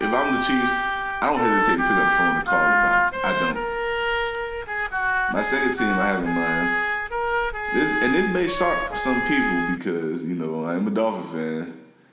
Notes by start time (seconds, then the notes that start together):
0.00 G4
1.35 A4
1.77 G4
2.45 F4
3.12 C5
3.54 A#4
4.66 G#4
4.91 F#4
5.35 G#4
5.76 F#4
6.24 G#4
7.10 A#4
7.52 G#4
8.46 C#5
8.90 G#4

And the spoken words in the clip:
If I'm the Chiefs, I don't hesitate to pick up the phone and call about them. I don't. My second team I have in mind. This and this may shock some people because you know I'm a Dolphin fan,